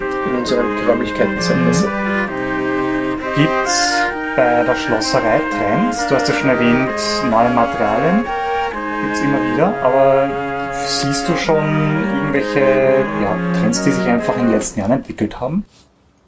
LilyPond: <<
  \new Staff \with { instrumentName = "flute" } { \time 4/4 \tempo 4 = 131 c''2. d''4~ | d''4 c''2 dis''4 | f''4 g''2. | f''2 dis''2 |
f''2 g''4 gis''4~ | gis''4 f''2.~ | f''4 dis''4 cis''4 c''4 | cis''2 dis''2 | }
  \new Staff \with { instrumentName = "trumpet" } { \time 4/4 g'4 gis'4 c''2 | b'4 g'2 c''4~ | c''8 ais'2~ ais'8 c''4~ | c''4 ais'2 c''4 |
cis''2. c''4~ | c''4 gis'2.~ | gis'4 ais'2 gis'4~ | gis'2 ais'4 gis'8 fis'8 | }
  \new Staff \with { instrumentName = "cello" } { \time 4/4 dis'2. gis'4 | g'8 f'8 dis'2 g'4 | f'4 dis'2.~ | dis'4 d'4 g'4 gis'4~ |
gis'2 ais'4 dis'4~ | dis'4 cis'2.~ | cis'8 c'8 ais2 dis'4 | gis4 cis'2 c'4 | }
  \new Staff \with { instrumentName = "cello" } { \time 4/4 c'8 ais8 gis4. g8 f4 | g4 c2 c'4 | d'4 dis'4. d'8 c'8 ais8 | gis4 ais4 dis4 gis4 |
cis'4 c'4 ais4 gis4~ | gis4 cis2. | cis'4 g2 gis4 | cis8 dis8 f4 fis4 gis4 | }
>>